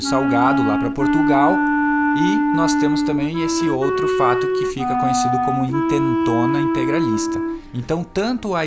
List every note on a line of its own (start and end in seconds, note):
0.00 0.95 C#4
0.95 3.30 D4
3.30 3.78 E4
3.78 4.74 F#4
4.74 5.69 B3
5.69 7.59 E4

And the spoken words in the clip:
Salgado, lá para Portugal. E nós temos também esse outro fato que fica conhecido como intentona integralista. Então, tanto a